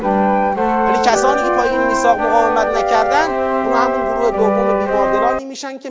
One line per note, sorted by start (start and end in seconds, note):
0.00 0.55 G3
0.00 0.54 D4
0.00 0.54 B4
0.00 0.55 G5
0.55 1.09 A3
0.55 1.08 A4
0.55 1.10 C5
0.55 1.09 F#5
1.08 1.65 B3
1.08 1.35 G4
1.08 1.63 D5
1.08 2.72 G5
1.37 1.64 F4
1.63 2.17 C4
1.63 2.14 E4
1.63 2.17 C5
2.14 3.24 B3
2.14 2.68 D4
2.14 3.24 D5
2.69 5.39 G4
2.69 3.26 F5
3.24 4.32 C4
3.24 4.32 C5
3.24 4.32 E5
4.32 4.86 G3
4.32 4.86 B4
4.32 4.86 D5
4.86 5.39 C4
4.86 5.39 C5
4.86 5.39 D#5